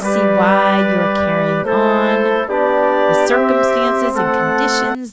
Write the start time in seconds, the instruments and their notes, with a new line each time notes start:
0.00 bassoon G3, trombone G4, trumpet B4, clarinet D5
1.63 bassoon A3, trombone E4, trumpet A4, clarinet C5
2.47 bassoon B3, trombone D4, trumpet G4, clarinet D5
3.29 bassoon C4, trombone C4, clarinet E5
4.13 bassoon A3, trumpet A4, clarinet F#5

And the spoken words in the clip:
see why you're carrying on the circumstances and conditions